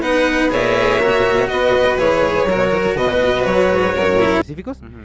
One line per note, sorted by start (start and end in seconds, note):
0.00 0.98 B3
0.00 0.49 D#4
0.00 0.51 B4
0.00 0.50 F#5
0.49 0.99 G#4
0.49 1.49 C#5
0.49 1.47 E5
0.98 1.48 A#3
0.98 1.98 F#4
1.47 1.96 B3
1.47 2.47 B4
1.47 1.97 D#5
1.96 2.45 E3
1.96 2.47 G#4
1.96 2.97 C#5
2.45 2.94 F#3
2.45 4.19 F#4
2.45 2.97 A#4
2.96 3.45 B2
2.96 3.94 B4
2.96 3.45 D#5
3.45 3.94 F#3
3.45 4.42 C#5
3.94 4.42 F#2
3.94 4.42 A#4
4.19 4.42 E4